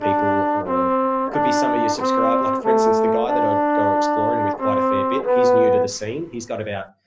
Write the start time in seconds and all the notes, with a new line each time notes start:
0.00 D4
0.66 C4
1.32 D4
1.99 C4
2.62 A3
3.27 D4
4.58 C4
5.24 B3